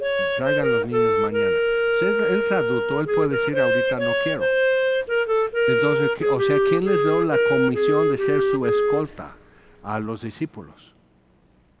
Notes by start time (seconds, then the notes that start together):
0.00 C#5
0.43 C5
0.62 A#4
0.90 A4
1.31 A#4
3.05 G#4
3.30 A#4
3.53 C5
3.97 C#5
4.38 C5
5.07 A#4
5.27 A4
5.52 A#4
6.19 G#4
6.36 G4
6.83 G#4
7.29 A#4
7.73 G#4
8.16 G4
8.59 G#4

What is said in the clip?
traigan los niños mañana. Él es adulto, él puede decir, ahorita no quiero. Entonces, o sea, ¿quién les dio la comisión de ser su escolta a los discípulos?